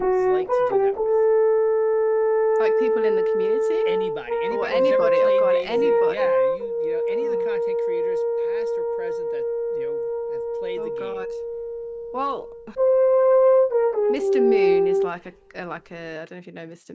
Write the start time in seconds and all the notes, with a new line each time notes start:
0.00 F#4
0.47 B4
0.70 G4
0.96 A4
4.27 A#4
4.70 C5
5.69 A#4
6.15 C5
6.59 A#4
12.76 C5
13.71 A#4
13.93 G#4
14.17 G4